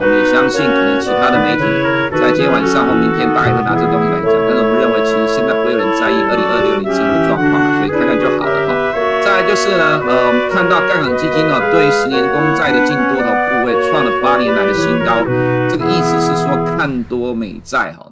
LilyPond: <<
  \new Staff \with { instrumentName = "clarinet" } { \time 4/4 \tempo 4 = 114 b'4 cis''4 d''4 cis''4 | b'4 a'2 gis'4 | cis''1 | d''4 e''4 fis''4 b'4 |
e''2. d''4 | cis''4 dis''4 f''4 fis''4~ | fis''2 cis''4 d''4 | cis''4 b'4 gis'2 | }
  \new Staff \with { instrumentName = "trumpet" } { \time 4/4 fis'2~ fis'8 b'4 ais'8 | a'8 gis'8 fis'2 e'4~ | e'2. a'4~ | a'4 g'4 fis'4 gis'4 |
ais'8 b'8 cis''2 b'4 | ais'4 b'2 cis''4 | b'8 cis''8 d''4 cis''4. b'8~ | b'8 ais'8 fis'4 e'2 | }
  \new Staff \with { instrumentName = "clarinet" } { \time 4/4 dis'4 cis'4 b4 e'4 | fis'8 cis'4. b2 | a2. e'4 | fis'4 cis'4 d'4 e'8 fis'8 |
g'4 fis'2.~ | fis'2 gis'4 fis'8 e'8 | d'8 cis'8 b4 fis'4. g'8~ | g'8 fis'16 e'16 dis'4 b2 | }
  \new Staff \with { instrumentName = "tuba" } { \time 4/4 b4 ais4 b8 dis8 cis4 | dis8 f8 fis8 e8 dis8 b,8 e4 | a2.~ a8 g8 | fis8 g8 fis8 e8 d4 d'4 |
cis'8 b8 ais2 b4 | fis4 b8 ais8 gis4 ais4 | b2 ais4 b8 g8 | e8 fis8 b,4 e2 | }
>>